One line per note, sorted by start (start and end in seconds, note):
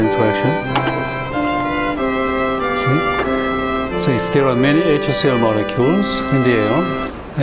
0.00 0.63 G3
0.00 0.65 D4
0.00 0.65 B4
0.00 1.31 G5
0.63 1.27 C3
0.63 1.30 E4
0.63 1.62 C5
1.32 1.97 D4
1.32 1.96 F4
1.32 1.96 F5
1.64 1.96 B4
1.96 2.58 C4
1.96 3.89 G4
1.96 2.59 C5
1.96 2.60 E5
2.58 3.23 B3
2.58 3.24 D5
2.58 3.24 F5
3.24 3.89 C4
3.24 4.53 C5
3.24 3.88 E5
3.89 4.52 F3
3.89 4.54 A4
3.89 5.81 D5
4.52 5.81 G3
4.52 7.10 G4
4.52 5.82 B4
5.81 7.10 C4
5.81 7.10 C5
5.81 7.10 E5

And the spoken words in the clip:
interaction. See? So if there are many HCl molecules in the air, uh,